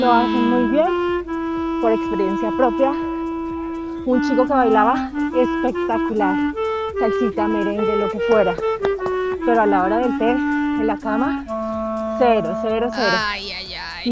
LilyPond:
\new Staff \with { instrumentName = "clarinet" } { \time 4/4 \tempo 4 = 147 e'2 f'4 e'4~ | e'1~ | e'2 d'4 c'4~ | c'8 d'8 e'4 f'8 e'8 d'4 |
a'4 g'4 e'4 a'4 | ais'4 a'8 g'8 fis'4 e'8 d'8 | e'8 cis'8 d'2 cis'4 | a1 | }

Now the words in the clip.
lo hacen muy bien. Por experiencia propia, un chico que bailaba espectacular, salsita, merengue, lo que fuera. Pero a la hora del té, en la cama, cero, cero, cero. Ay, ay, ay.